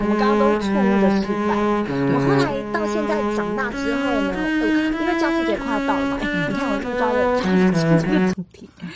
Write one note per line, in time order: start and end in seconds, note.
0.00 0.60 G#3
0.60 1.22 G3
1.23 1.85 G#3
1.88 2.47 C#3
2.47 3.71 G#3
3.71 4.33 C#4
4.34 4.92 D#4
4.92 5.54 E4
5.57 6.19 C#4
6.20 6.51 D4
6.51 6.82 C#4
6.82 7.43 B3
7.43 7.72 F#3
7.72 8.03 E3
8.05 8.33 F#3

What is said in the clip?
我们刚刚都是错误的示范。我后来到现在长大之后呢，呃，因为教师节快要到了嘛，哎，你看我是不是抓的 抓得住这个主题？